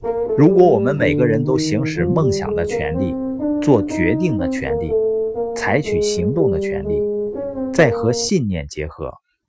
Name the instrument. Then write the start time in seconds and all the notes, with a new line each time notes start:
tuba
0.03 A#3
0.27 A3
0.48 G3
0.98 D3
1.44 D#3
1.96 F3
2.20 G3
2.44 G#3
2.70 A#3
2.93 C4
3.39 D4
3.90 D#4
4.38 C4
4.66 A#3
4.87 A3
5.34 A#3
5.84 G#3
6.36 G3
6.83 G#3
7.34 C#4
7.54 C4
7.80 A#3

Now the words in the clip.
如果我们每个人都行使梦想的权利、做决定的权利、采取行动的权利，再和信念结合，